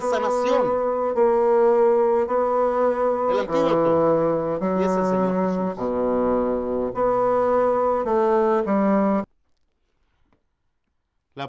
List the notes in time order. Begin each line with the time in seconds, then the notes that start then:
0.00 B3
1.14 A#3
2.27 B3
3.47 E3
4.59 F#3
5.76 B2
6.94 B3
8.05 A3
8.65 G3